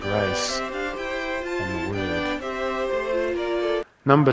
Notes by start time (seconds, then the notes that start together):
0.00 B3 G4 D5 G5
0.47 C4 C5 E5
0.72 D4 F5
0.96 E4 G5
1.41 F4 A5
1.68 E4
1.92 B3 D4 D5 G5
2.39 C4 G4 C5 E5
2.87 A3 C5
3.11 F4
3.34 A#3 A#4 D5
3.61 A4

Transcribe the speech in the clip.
grace and the Word. Number